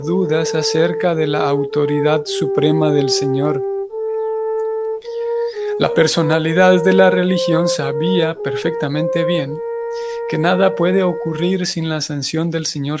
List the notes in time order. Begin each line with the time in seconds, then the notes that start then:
0.00 A4
1.14 G#4
1.69 A4
2.24 G4
3.89 A4
5.04 A#4
5.53 G#4
5.85 A#4
6.14 B4
6.42 A#4
7.25 C5
7.79 A#4
8.36 G#4
8.62 A#4
8.93 C5
9.47 A#4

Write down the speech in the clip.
dudas acerca de la autoridad suprema del Señor la personalidad de la religión sabía perfectamente bien que nada puede ocurrir sin la sanción del Señor